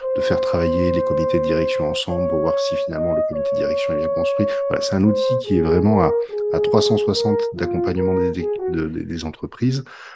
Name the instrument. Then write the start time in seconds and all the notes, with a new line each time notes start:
horn
0.00 C5
2.06 C#5
2.91 D#5
3.32 C#5
5.03 C5
5.44 G#4
5.86 A#4
6.29 G#4
7.12 A#4
7.56 F4
7.95 A#4
8.38 G#4
8.58 F#4